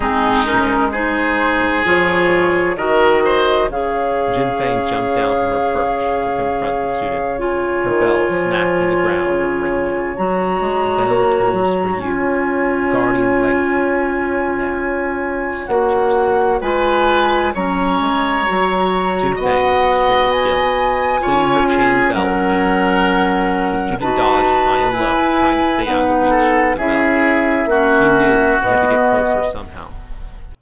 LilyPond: <<
  \new Staff \with { instrumentName = "flute" } { \time 4/4 \tempo 4 = 65 gis'8 ais'8 c''4 cis''4 dis''4 | f''1 | gis''2. ais''4~ | ais''4 gis''2.~ |
gis''4 fis''4 gis''4 ais''4~ | ais''4 fis''4 gis''2 | fis''2 a''4 gis''4 | fis''4 e''2 dis''4 | }
  \new Staff \with { instrumentName = "oboe" } { \time 4/4 dis'4 gis'2 ais'8 c''8 | cis''1~ | cis''1~ | cis''1~ |
cis''2 b'4 cis''4~ | cis''4 dis''2 cis''8 gis'8 | ais'2 b'2~ | b'8 a'8 gis'4 fis'2 | }
  \new Staff \with { instrumentName = "clarinet" } { \time 4/4 c'8 cis'8 dis'4 f'4 fis'4 | gis'1 | f'2. fis'4~ | fis'4 f'2.~ |
f'4 fis'4 f'4 cis'4 | fis'2. f'4 | cis'2 fis'4 e'4 | dis'4 e'4 cis'4 b4 | }
  \new Staff \with { instrumentName = "bassoon" } { \time 4/4 gis2 f4 dis4 | cis1~ | cis8 dis8 f4 cis4 fis8 gis8 | ais8 fis8 cis'2.~ |
cis'4 ais4 gis4 fis8 gis8 | fis4 b2 cis'4 | fis2 dis'4 e'4 | b4 cis'4 ais4 b4 | }
>>